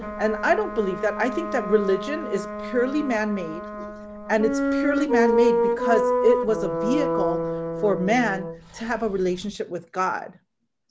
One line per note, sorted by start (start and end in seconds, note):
0.00 4.36 G#3
4.37 5.07 C#4
5.08 5.77 A#3
5.77 6.46 B3
6.47 8.56 E3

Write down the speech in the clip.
And I don't believe that. I think that religion is purely man made. And it's purely man made because it was a vehicle for man to have a relationship with God.